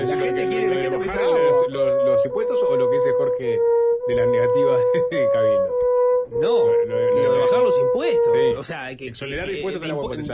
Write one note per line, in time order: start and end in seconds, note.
0.00 1.11 F#4
1.13 1.70 B4
1.71 2.28 C#5
2.29 3.42 B4
3.42 3.99 A#4
3.99 5.11 B4
5.11 5.68 C#5
5.68 6.25 B4
6.31 6.88 A#4
6.88 8.00 B4
8.00 8.57 A#4